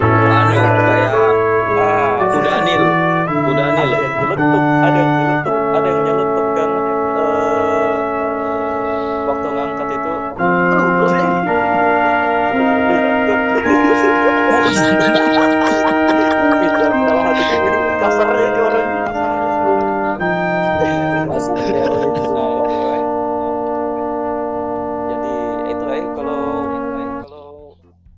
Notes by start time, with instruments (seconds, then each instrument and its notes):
0.00 tuba A2, trombone C#4, trumpet E4 A4
0.54 trombone D4, trumpet B4
1.09 tuba A3, trombone E4, trumpet A4 C#5
1.66 tuba G#3
2.18 tuba F#3, trombone F#4, trumpet D5
2.75 tuba E3
3.26 tuba D3, trombone E4, trumpet E5
3.80 tuba C#3
4.36 tuba D3, trombone D4, trumpet F#5
5.44 tuba A3, trombone C#4, trumpet E5
10.37 tuba F3, trombone C4, trumpet F5
11.45 tuba A#3, trombone D4, trumpet A#4
12.52 tuba C4, trombone D#4
13.62 tuba D4, trombone F4, trumpet G#5
14.71 tuba D#4, trombone D#4, trumpet G5
16.38 tuba D4
16.91 tuba C4, trumpet C5
17.48 tuba A#3
17.99 tuba G#3, trumpet F5
19.08 trombone D4, trumpet A#4
19.62 tuba G3
20.18 tuba F3, trombone D#4, trumpet G5
20.74 tuba D#3
21.27 tuba A#3, trombone D4, trumpet F5
26.19 trombone C#4